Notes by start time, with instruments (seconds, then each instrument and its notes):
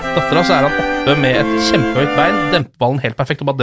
0.00 viola C4, double bass C4, oboe G4, violin E5
0.32 violin F5
0.66 double bass B3, viola D4, violin G5
1.31 double bass A3, viola E4, oboe C5, violin F5
1.95 double bass B3, viola D4, oboe D5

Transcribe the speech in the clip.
dattera, så er han oppe med et kjempehøyt bein, demper ballen helt perfekt og bare